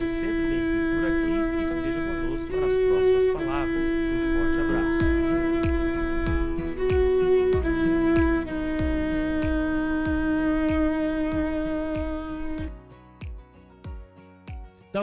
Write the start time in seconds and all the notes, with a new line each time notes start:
0.00 E4
2.50 F#4
3.38 E4
6.76 F#4
7.63 E4
8.45 D#4